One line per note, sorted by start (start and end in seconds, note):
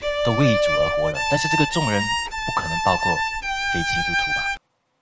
0.02 1.14 D5
1.14 1.70 A5
1.70 2.27 A#5
2.31 3.42 A5
3.42 4.56 G5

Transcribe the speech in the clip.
都为主而活了。但是这个众人不可能包括非基督徒嘛？